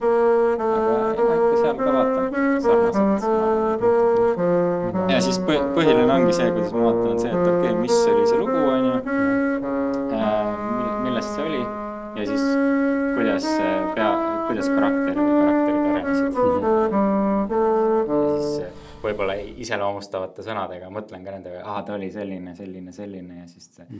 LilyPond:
\new Staff \with { instrumentName = "bassoon" } { \time 4/4 \tempo 4 = 103 ais4 a4 ais4 c'4 | cis'8 ais8 g8 a4 ais4 f8~ | f8 fis4 cis8 dis8 f4 ais,8~ | ais,8 f4 ais4 c'4 cis'8~ |
cis'8 cis4 gis2~ gis8~ | gis4 cis'2 dis'4 | e'4 cis'4 d'4. cis'8 | b8 a8 g4 a4 d4 | }